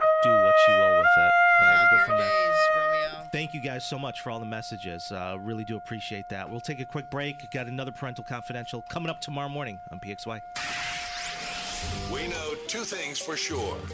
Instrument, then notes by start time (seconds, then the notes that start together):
trumpet
0.00 D#5
1.03 F5
2.08 D#5
3.08 F5